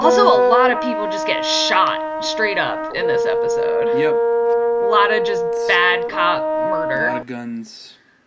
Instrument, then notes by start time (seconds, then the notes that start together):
trombone
0.01 B3
0.72 D#4
2.97 A#3
6.11 D#4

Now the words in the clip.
also, a lot of people just get shot straight up in this episode. Yep. A lot of just bad cop murder. A lot of guns.